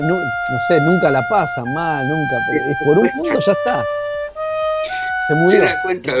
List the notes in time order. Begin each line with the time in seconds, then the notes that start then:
0.00 F5
1.64 G5
3.22 D5
4.34 D#5
4.88 F#5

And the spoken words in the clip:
no, no sé, nunca la pasan mal, nunca. Pero es por un punto ya está. Se Se murió. da cuenta